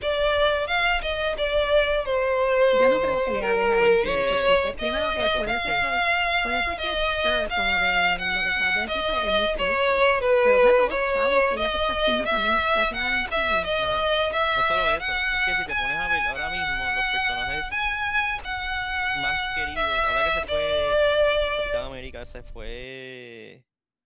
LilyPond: \new Staff \with { instrumentName = "violin" } { \time 4/4 \tempo 4 = 88 d''4 f''8 dis''8 d''4 c''4~ | c''4 ais'4 cis''4 dis''4 | f''2 dis''4 f''4 | fis''4 dis''4 cis''4 b'4 |
cis''4 dis''4 e''4 fis''8 e''8 | dis''4 e''4 fis''4 gis''4 | fis''2 gis''4 fis''4~ | fis''4 e''4 d''2 | }